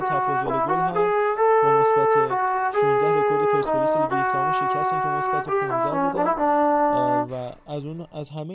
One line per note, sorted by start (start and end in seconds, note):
0.00 0.45 F#4
0.48 0.68 E4
0.68 0.91 F#4
0.94 1.37 G#4
1.37 2.27 A4
2.29 2.73 F#4
2.73 3.64 G#4
3.65 4.10 D#4
4.10 5.46 F#4
5.48 5.70 G4
5.70 5.91 E4
5.91 6.14 C#4
6.17 6.25 D4
6.25 6.36 E4
6.37 7.27 D4